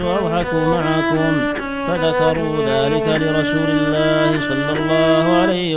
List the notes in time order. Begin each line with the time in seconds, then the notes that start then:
0.01 A3
0.43 B3
0.80 E4
1.16 D4
1.59 C#4
1.95 B3
2.36 A3
3.18 D4
3.95 E4
4.36 D4
4.78 E4